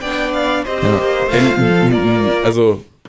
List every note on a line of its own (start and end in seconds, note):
0.00 0.64 B3
0.00 0.67 D4
0.00 0.63 D5
0.00 0.32 G5
0.33 0.64 F5
0.63 0.98 C4
0.63 1.29 G4
0.63 1.58 C5
0.63 1.28 D#5
0.98 1.26 A#3
1.26 1.55 A3
1.26 2.53 F4
1.26 1.90 F5
1.55 1.87 F3
1.55 1.90 A4
1.90 2.53 A#3
1.90 2.53 A#4
1.90 2.53 D5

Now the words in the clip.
ja. Also